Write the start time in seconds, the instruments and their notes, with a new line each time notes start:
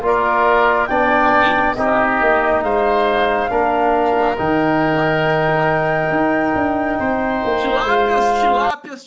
0.00 tuba A#3, trombone F4, oboe A#4, flute D5
0.87 tuba B3, trombone D4, oboe D5, flute G5
1.74 tuba C4, trombone D#4, oboe G4, flute D#5
2.21 tuba A#3
2.62 tuba G#3, oboe C5, flute F5
3.49 tuba A#3, trombone D4, oboe A#4
4.37 tuba D#3, trombone D#4, flute G5
6.10 tuba D#4
6.55 tuba D4
6.98 tuba C4, oboe C5
7.44 tuba A#3
7.83 tuba G#3, trombone F4, flute F5